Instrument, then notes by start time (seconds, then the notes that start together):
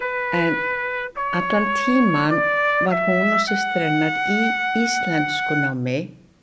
trumpet
0.00 B4
1.16 C#5
2.29 D5
2.90 E5
3.46 F#5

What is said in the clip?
en allan tíman var hún og sýstrennar í íslensku námi